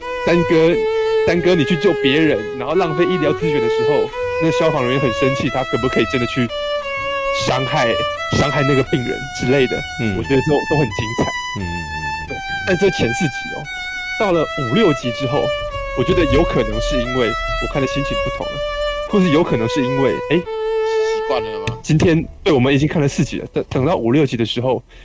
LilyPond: \new Staff \with { instrumentName = "violin" } { \time 4/4 \tempo 4 = 88 b'4 a'4 gis'2 | fis'4 a'4 b'4 cis''4 | e''4. d''8 cis''4 d''4 | e''4 fis''2 a''4 |
b''4 a''4 g''2 | fis''4 e''4 d''4 cis''4~ | cis''8 d''8 e''4 cis''4 d''4 | cis''8 b'4. a'2 | }